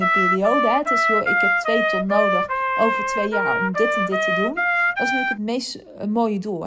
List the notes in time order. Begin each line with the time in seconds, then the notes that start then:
0.00 E5
0.43 D5
0.85 E5
1.25 F5
1.64 D#5
2.09 D5
2.48 C5
3.31 A#4
3.74 D5
4.11 D#5
4.55 F5
4.95 G5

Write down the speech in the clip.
een periode, hè, dus joh, ik heb twee ton nodig over twee jaar om dit en dit te doen. Dat is natuurlijk het meest mooie doel.